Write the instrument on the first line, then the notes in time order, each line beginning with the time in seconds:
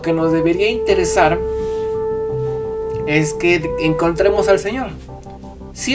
horn
0.00 B4
0.52 A4
3.59 B4
4.14 A4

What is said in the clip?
que nos debería interesar es que encontremos al Señor. Sí